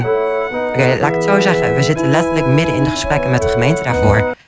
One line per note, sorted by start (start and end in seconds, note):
0.00 0.50 A3
0.00 0.51 E4
0.00 0.48 C#5
0.00 0.97 F#5
0.50 0.97 B3
0.50 0.99 D#4
0.50 0.73 B4
0.73 0.97 A4
0.97 1.94 E3
0.97 1.94 B3
0.97 1.93 G#4
0.97 1.95 E5
1.93 3.87 E4
1.93 2.67 E4
1.93 2.90 B4
1.93 3.40 G#5
2.67 2.92 D#4
2.92 3.16 C#4
2.92 3.88 C#5
3.16 3.38 B3
3.38 3.86 A3
3.38 4.34 F#5
3.87 4.34 B3
3.87 4.34 D#4
3.87 4.34 B4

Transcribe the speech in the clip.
Oké, laat ik het zo zeggen. We zitten letterlijk midden in de gesprekken met de gemeente daarvoor.